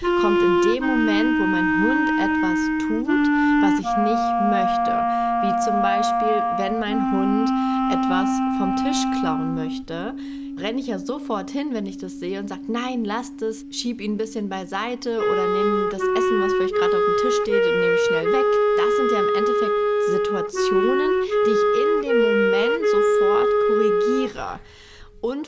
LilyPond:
\new Staff \with { instrumentName = "clarinet" } { \time 4/4 \tempo 4 = 79 f'4 dis'2. | d'4 ais2.~ | ais4 c'2.~ | c'4 cis'2.~ |
cis'1 | gis'4 fis'4 gis'4 ais'4 | gis'2. fis'4 | gis'4 ais'4 gis'2 | }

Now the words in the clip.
kommt in dem Moment, wo mein Hund etwas tut, was ich nicht möchte. Wie zum Beispiel, wenn mein Hund etwas vom Tisch klauen möchte, renne ich ja sofort hin, wenn ich das sehe und sage, nein, lasst es, schieb ihn ein bisschen beiseite oder nehme das Essen, was vielleicht gerade auf dem Tisch steht, nehme ich schnell weg. Das sind ja im Endeffekt Situationen, die ich in dem Moment sofort korrigiere. Und